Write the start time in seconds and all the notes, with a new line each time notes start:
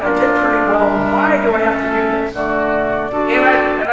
0.00 A#3 D4 F4 D5
0.40 A3
0.77 G3 A#4 E5
1.51 A3 C#4 A4
2.33 D3 A3 F#4 D5
3.11 D4 F#4 A4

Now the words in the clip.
I did pretty well, why do I have to do this? And I'd, and